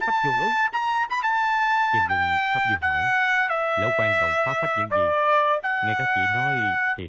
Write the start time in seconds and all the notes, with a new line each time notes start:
0.00 A5
0.72 A#5
1.09 B5
1.23 A5
2.08 G5
2.81 F#5
3.49 E5
4.90 D5
5.63 F#5